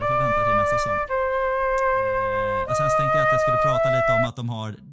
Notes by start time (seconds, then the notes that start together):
0.00 D5
1.08 C5
2.66 D#5
3.73 E5